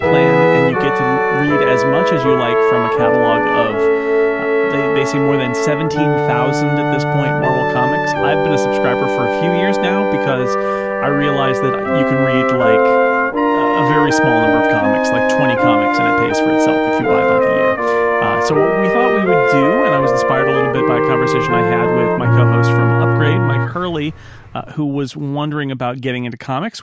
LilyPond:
<<
  \new Staff \with { instrumentName = "trumpet" } { \time 4/4 \tempo 4 = 81 e''4 d''2 cis''4 | d''4 e''2. | fis''2 a''4 g''4~ | g''2 d''2 |
e''4 f''4 ais''4 g''4 | gis''4 f''4 g''4 f''8 dis''8 | d''4 dis''4 f''8 dis''8 d''4 | c''2 ais'2 | }
  \new Staff \with { instrumentName = "horn" } { \time 4/4 gis'4 a'4 b'4 a'4~ | a'8 gis'8 a'2.~ | a'2. b'4~ | b'1 |
c''2 ais'2 | c''4. ais'4. c''4 | ais'2 c''4. ais'8~ | ais'4 a'4 f'2 | }
  \new Staff \with { instrumentName = "trombone" } { \time 4/4 b4 fis'4 e'2 | d'4 cis'2. | d'1~ | d'2 g'2~ |
g'4 c'4 f'4 dis'4~ | dis'4 f'4 dis'4 c'4 | f'4 g'4 f'4. g'16 gis'16 | g'4 f'8 dis'8 cis'2 | }
  \new Staff \with { instrumentName = "tuba" } { \time 4/4 e4 fis4 gis4 a4 | b4 a2. | d2 fis4 g4~ | g1 |
c'4 a4 d'4 dis'8 d'8 | c'4 d'4 dis'4 a4 | ais4 g4 a4 ais4 | dis4 f4 ais,2 | }
>>